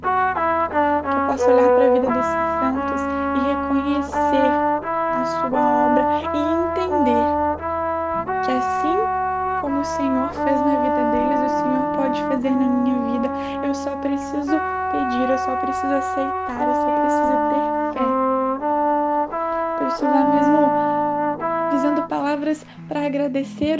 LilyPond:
\new Staff \with { instrumentName = "trombone" } { \time 4/4 \tempo 4 = 87 fis'8 e'8 d'8 cis'8 b4 e'4 | cis'2 d'4 e'4 | d'4 e'4 d'4 e'4 | fis'2 e'4 d'4~ |
d'2 cis'2~ | cis'4 fis'2. | d'2 c'4 d'4 | e'4 d'2 e'4 | }